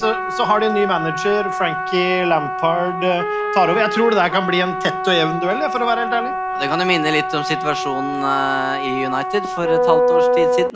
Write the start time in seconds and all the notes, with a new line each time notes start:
0.00 F#4
3.18 G#4
4.30 F#4
9.62 B3